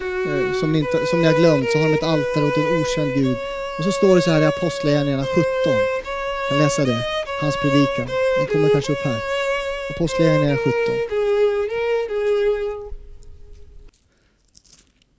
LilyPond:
\new Staff \with { instrumentName = "violin" } { \time 4/4 \tempo 4 = 149 fis'2 b'2 | ais'4 b'2. | cis''1~ | cis''4 c''2 cis''4~ |
cis''4 dis''4 cis''2 | c''4 gis'4 cis''2~ | cis''4 c''4 ais'4. gis'8~ | gis'4 ais'4 gis'2 | }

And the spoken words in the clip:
eh, som ni, inte, som ni har glömt, så har de ett altare åt en okänd Gud. Och så står det så här i Apostlagärningarna 17. Jag kan läsa det, hans predikan. Den kommer kanske upp här. Apostlagärningarna 17.